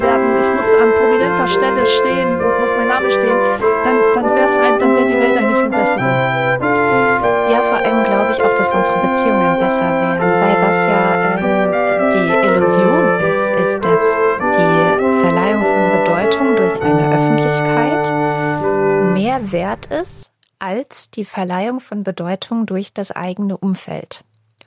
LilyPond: <<
  \new Staff \with { instrumentName = "trumpet" } { \time 4/4 \tempo 4 = 100 c''1 | d''2 c''4 d''4 | e''4. f''8 g''4 f''4 | g''2 f''8 g''4.~ |
g''4 f''2 g''8 f''8 | e''4 d''2 c''4 | d''4 e''2. | fis''2. b'4 | }
  \new Staff \with { instrumentName = "horn" } { \time 4/4 g'4 a'4. ais'8 c''4~ | c''4 b'4 a'4 g'4~ | g'4 c''8 b'8 c''8 b'8 a'4 | d''4 c''2.~ |
c''2. d''4~ | d''8 c''4. b'4 a'4 | g'4. a'8 b'4 a'4~ | a'2. g'4 | }
  \new Staff \with { instrumentName = "trombone" } { \time 4/4 e'2 f'2~ | f'4 g'8 f'8 e'4 d'4 | c'8 b8 c'8 d'8 e'4 f'4~ | f'4 e'4 f'2 |
e'4 a'2 g'4~ | g'8 a'16 ais'16 a'4 g'4 e'4 | d'4 c'4 d'4 cis'4 | d'1 | }
  \new Staff \with { instrumentName = "tuba" } { \time 4/4 c'4 a4 f8 g8 a8 f8 | ais4 g4 a4 b4 | c'2 c4 d'8 c'8 | ais2 a8 ais8 c'4~ |
c'4 f2 b4 | c'4 f4 g4 a4 | b4 c'4 g4 a4 | d2. g4 | }
>>